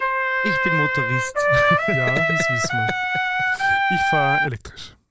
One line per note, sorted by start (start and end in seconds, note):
0.00 1.34 C5
1.35 1.78 D5
1.78 2.67 E5
2.69 3.58 F#5
3.58 4.47 G5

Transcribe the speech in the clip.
Ich bin Motorist. Ja, das wissen wir. Ich fahre elektrisch.